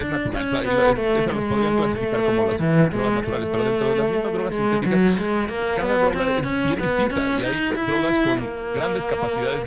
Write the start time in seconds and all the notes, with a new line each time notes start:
0.00 D4
0.34 C#4
0.65 B3
0.96 A3
1.32 G#3
1.95 A3
2.59 E3
2.91 G#3
3.23 A3
4.50 G#3
4.85 F#3
5.18 G#3
5.48 A#3
5.80 B3
6.13 C4
6.43 C#4
6.79 B3
7.10 C#4
7.42 D#4
7.75 E4
8.38 A#3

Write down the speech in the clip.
es natural. Es- esas las podrían clasificar como las drogas naturales, pero dentro de las mismas drogas sintéticas, cada droga es bien distinta y hay drogas con grandes capacidades